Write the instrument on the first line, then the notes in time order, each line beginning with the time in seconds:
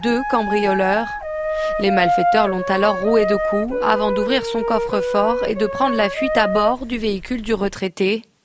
flute
0.00 G#5
1.21 D#5
1.84 F5
2.45 C#5
3.03 D#5
3.70 B4
4.27 A#4
4.90 B4
5.54 C#5
6.14 D#5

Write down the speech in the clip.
deux cambrioleurs. Les malfaiteurs l'ont alors roué de coups avant d'ouvrir son coffre-fort et de prendre la fuite à bord du véhicule du retraité.